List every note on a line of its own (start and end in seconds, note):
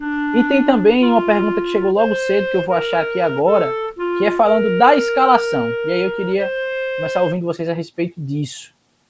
0.00 0.98 D4
0.99 1.95 F4
1.95 2.68 C5
2.68 3.42 A#4
3.44 3.93 A4
3.96 4.43 F4
4.43 6.37 A#4
6.37 7.35 C5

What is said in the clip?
E tem também uma pergunta que chegou logo cedo, que eu vou achar aqui agora, que é falando da escalação. E aí eu queria começar ouvindo vocês a respeito disso.